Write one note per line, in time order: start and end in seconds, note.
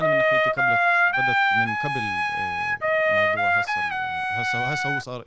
0.00 0.56 D#5
0.56 1.12 F5
1.12 1.66 G5
1.66 2.78 G#5
2.80 3.36 D#5
3.36 3.64 F5
3.66 3.90 G#5
3.90 5.03 F#5